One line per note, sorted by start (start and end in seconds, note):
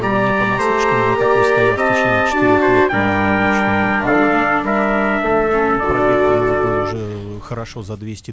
0.00 0.57 G3
0.00 2.31 G4
0.00 0.58 D5
0.00 1.75 A#5
0.57 1.14 A3
0.57 1.16 C5
1.14 1.72 A#3
1.14 1.77 D5
1.75 2.32 C4
1.75 2.30 D#5
1.75 2.87 A5
2.30 2.90 D4
2.30 2.90 F#4
2.30 2.59 D5
2.61 2.90 C5
2.87 4.03 G3
2.87 5.50 D4
2.87 4.06 A#4
2.87 4.03 G5
4.03 4.61 D3
4.03 4.64 A4
4.03 4.62 F5
4.63 5.20 G3
4.63 5.22 A#4
4.63 5.79 E5
5.21 5.79 A3
5.21 6.97 A4
5.52 5.81 C#4
5.79 6.96 D3
5.79 6.98 F#4
5.79 6.94 D5